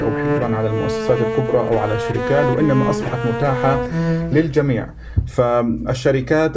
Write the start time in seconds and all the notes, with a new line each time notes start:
0.00 D3
0.41 A3
1.74 A#3
2.15 B3
2.58 G#3
3.08 A#3
3.45 B3
3.90 E3